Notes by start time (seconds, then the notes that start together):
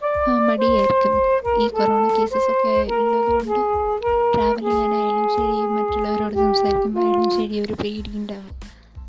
0.00 D5
0.57 C5
1.42 A#4
1.71 A4
2.30 C5
2.86 A#4
3.44 G#4
4.00 A#4
4.60 G#4
6.31 G4
6.91 F4